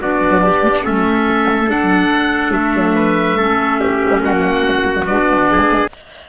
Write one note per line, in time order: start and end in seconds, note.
0.00 0.85 B3
0.00 0.42 D4
0.00 0.41 F#4
0.00 0.85 D5
0.41 0.83 D4
0.41 0.82 G4
0.82 1.67 A3
0.82 1.66 C#4
0.82 2.94 A4
0.82 1.70 E5
1.67 3.36 D4
1.67 2.52 D4
1.67 2.53 F#5
2.52 4.21 A3
2.52 4.22 E5
2.95 3.37 B4
3.37 5.06 C#4
3.37 3.79 A4
3.80 4.22 G4
4.24 5.04 A#3
4.24 5.51 F#4
4.24 5.06 F#5
5.04 5.87 B3
5.04 5.87 D4
5.04 5.87 D5
5.51 5.87 G#4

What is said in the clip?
Ik ben niet goed genoeg. Ik kan dit niet. Ik, wat gaan mensen daar überhaupt aan hebben?